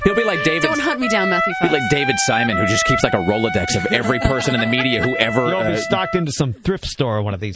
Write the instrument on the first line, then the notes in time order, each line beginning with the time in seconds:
trumpet
0.00 D5
1.01 E5
1.50 F#5
1.99 G5
2.51 E5
2.99 F#5
4.02 E5